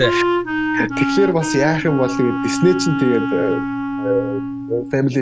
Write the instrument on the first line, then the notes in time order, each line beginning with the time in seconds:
clarinet
0.01 F4
0.44 D#4
0.88 C#4
1.37 D#4
1.81 C#4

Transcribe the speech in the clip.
дээ. Тэгэхээр бас яах юм бол тэгээд Disney ч тэгээд э, family